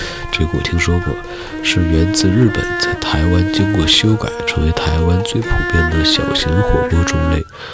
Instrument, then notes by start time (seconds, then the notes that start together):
cello
0.00 F4
1.50 D#4
2.47 F4
2.94 D#4
3.95 A#3
5.43 F4
5.91 D#4
6.14 C#4
6.41 B3
6.92 C#4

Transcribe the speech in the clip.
这个我听说过，是源自日本，在台湾经过修改，成为台湾最普遍的小型火锅种类。